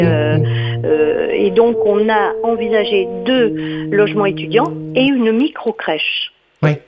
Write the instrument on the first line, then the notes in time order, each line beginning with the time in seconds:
tuba
0.01 A#2
0.85 A#3
1.70 A3
2.54 A#3
3.35 D#3